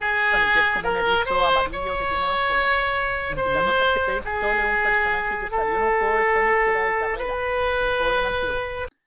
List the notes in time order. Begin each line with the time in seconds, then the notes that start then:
0.00 G#4
0.83 A#4
1.25 C5
1.72 C#5
3.36 C5
4.24 G#4
5.51 A4
7.18 B4